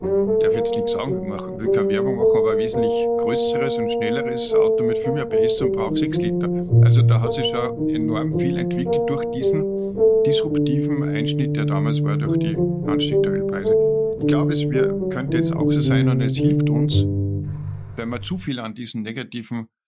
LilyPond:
\new Staff \with { instrumentName = "tuba" } { \time 4/4 \tempo 4 = 110 g8 a8 ais4 fis4 g4 | a4 ais2.~ | ais16 a4 ais8 a8 g8 dis8 f8.~ | f16 ais,4 ais4 dis4 f8.~ |
f16 ais4 g4 a4 d8.~ | d2~ d8 e8 f8 d8 | g4 a4 d4 g8 fis8 | e8 d8 c4 d4 g,4 | }